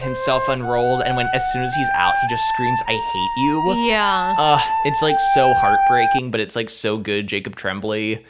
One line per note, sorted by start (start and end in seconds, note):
0.00 0.56 C5
0.61 1.71 F#5
1.71 2.27 G5
2.27 2.83 A5
2.84 3.96 A#5
3.98 5.08 A5
5.08 6.19 G5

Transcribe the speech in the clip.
himself unrolled and when as soon as he's out, he just screams, I hate you. Yeah. Uh, it's like so heartbreaking, but it's like so good, Jacob Tremblay.